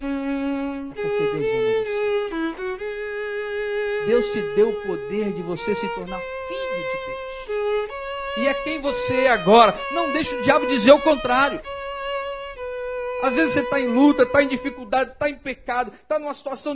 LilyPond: \new Staff \with { instrumentName = "violin" } { \time 4/4 \tempo 4 = 129 cis'2 gis'4 a'4 | gis'4 e'8 fis'8 gis'2~ | gis'1 | ais'4 c''2. |
gis'4 cis''2 b'4 | dis''4 cis''4 b'4. cis''8 | dis''4 cis''2 b'4~ | b'1 | }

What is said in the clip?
É porque Deus ama você. Deus te deu o poder de você se tornar filho de Deus. E é quem você é agora. Não deixe o diabo dizer o contrário. Às vezes você está em luta, está em dificuldade, está em pecado, está numa situação